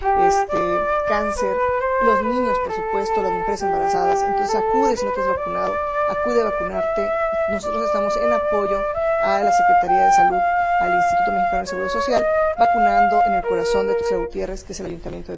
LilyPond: \new Staff \with { instrumentName = "flute" } { \time 4/4 \tempo 4 = 134 g'4 d''2 b'4 | c''4 b'4 a'2 | g'2 a'4 b'8 c''8 | d''2. e''4~ |
e''4 d''2. | e''4 f''4 g''4 f''4~ | f''2 cis''4 dis''4 | f''2 ais'2 | }